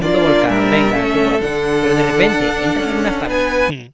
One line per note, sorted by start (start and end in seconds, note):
0.00 0.48 A#3
0.00 0.93 D4
0.00 0.48 F4
0.00 0.47 D5
0.48 0.94 G3
0.48 0.94 A#4
0.48 1.40 E5
0.93 1.41 A3
0.93 1.39 C#4
0.93 3.27 A4
1.40 2.32 D3
1.40 3.70 D4
1.40 3.26 F#5
2.32 2.78 D4
2.78 3.24 C#4
3.26 3.70 B3
3.26 3.70 B4
3.26 3.70 G#5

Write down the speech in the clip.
mundo volcán, venga, qué guapo. Pero de repente entras en una fábrica Hmm.